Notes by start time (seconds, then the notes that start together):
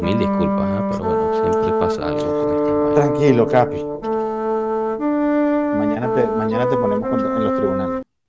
0.00 G3
1.00 A3
1.98 D3
4.01 A3
4.98 D4
6.00 A3
6.50 B3
7.01 C4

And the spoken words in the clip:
mil disculpas, ¿eh? pero bueno, siempre pasa algo con estas vainas. Tranquilo, Capi. Mañana te, mañana te ponemos en los tribunales.